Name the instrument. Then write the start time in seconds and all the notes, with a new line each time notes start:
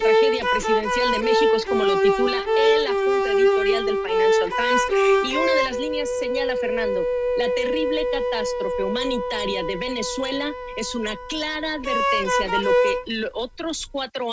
violin
0.00 A4
0.41 B4
0.63 A4
0.83 B4
1.21 A4
1.66 G4
2.45 A4
2.86 G4
4.07 A4
4.50 B4
4.89 G4
5.31 C5
5.70 B4
11.84 C#5
12.24 B4
12.47 A#4
12.63 B4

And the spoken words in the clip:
tragedia presidencial de México, es como lo titula en la junta editorial del Financial Times. Y una de las líneas señala, Fernando, la terrible catástrofe humanitaria de Venezuela es una clara advertencia de lo que otros cuatro